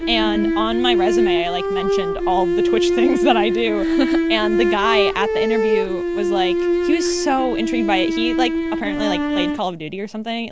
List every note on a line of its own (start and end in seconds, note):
0.00 0.70 E4
0.70 1.44 F4
1.45 2.19 G4
2.19 3.65 F4
3.65 4.39 E4
4.40 4.77 F4
4.77 5.14 G4
5.16 5.86 A4
5.86 7.34 F4
7.37 8.83 E4
8.83 9.57 D4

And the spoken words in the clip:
And on my resume, I like mentioned all of the Twitch things that I do. and the guy at the interview was like, he was so intrigued by it. He like apparently like played Call of Duty or something.